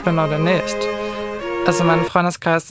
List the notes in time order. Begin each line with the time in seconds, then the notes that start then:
0.00 G#3 G#4 C5 D#5
1.39 A#3 F4 A#4 C#5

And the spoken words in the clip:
bin oder nicht. Also in meinem Freundeskreis